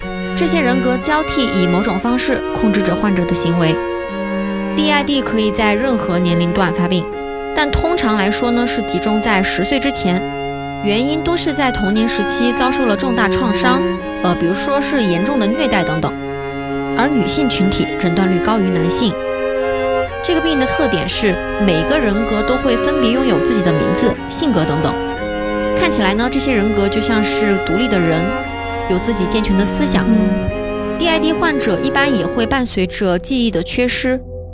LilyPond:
<<
  \new Staff \with { instrumentName = "violin" } { \time 4/4 \tempo 4 = 59 fis''4 f''4 dis''4 cis''4~ | cis''4 c''2 f''4~ | f''2.~ f''16 fis''8 gis''16~ | gis''8. ais''4 gis''4. fis''8 f''16~ |
f''2~ f''8. dis''8 f''8 g''16~ | g''8. gis''4 f''8 dis''8 cis''4 fis''16~ | fis''4.~ fis''16 f''2~ f''16~ | f''4 dis''2 cis''4 | }
  \new Staff \with { instrumentName = "violin" } { \time 4/4 cis''2 ais'2~ | ais'4 gis'2.~ | gis'2.~ gis'8. cis''16~ | cis''2~ cis''8. c''4 gis'16~ |
gis'2~ gis'16 ais'8 c''4 cis''16~ | cis''8. dis''4 cis''4 gis'4 ais'16~ | ais'8. c''4 gis'2~ gis'16 | ais'2 gis'2 | }
  \new Staff \with { instrumentName = "viola" } { \time 4/4 ais'4 gis'4 fis'4 f'4 | dis'2. cis'4~ | cis'2.~ cis'8. f'16~ | f'8. fis'8 f'8 dis'8 cis'8 dis'4 cis'16~ |
cis'4~ cis'16 dis'8 f'8 fis'8 gis'4 ais'16~ | ais'8. gis'4. fis'8 f'8 dis'8 cis'16~ | cis'8. dis'4 cis'2~ cis'16~ | cis'2 c'4 f'4 | }
  \new Staff \with { instrumentName = "cello" } { \time 4/4 fis4 cis'4 dis'4 ais4 | g4 gis2 cis'4~ | cis'4.~ cis'16 cis2 cis'16~ | cis'8. fis4 gis2 cis16~ |
cis4.~ cis16 cis'4 c'4 ais16~ | ais8. c'4 cis'4. b8 ais16~ | ais8. gis4 cis'4.~ cis'16 c'8 | ais8 gis8 fis4 gis4 cis4 | }
>>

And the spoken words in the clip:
这些人格交替以某种方式控制着患者的行为。DID 可以在任何年龄段发病，但通常来说呢是集中在十岁之前，原因多是在童年时期遭受了重大创伤，呃，比如说是严重的虐待等等。而女性群体诊断率高于男性。这个病的特点是每个人格都会分别拥有自己的名字、性格等等。看起来呢，这些人格就像是独立的人，有自己健全的思想。嗯，DID 患者一般也会伴随着记忆的缺失。